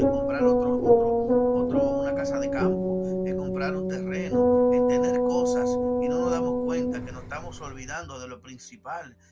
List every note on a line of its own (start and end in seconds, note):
0.00 0.39 C#4
0.39 0.82 B3
0.84 1.28 A#3
1.28 1.71 B3
1.72 2.59 C#4
2.59 4.31 F#3
4.31 6.92 B3